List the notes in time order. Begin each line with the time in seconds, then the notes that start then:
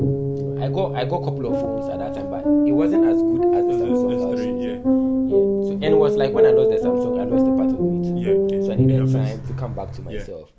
0.00 C#3
1.48 C#4
2.43 D4
2.91 E4
3.38 F4
3.87 B3
4.84 C4
5.30 G3
5.84 G#3
6.33 A3
6.81 B3
7.30 C4
7.78 F3
8.25 G3
8.77 C3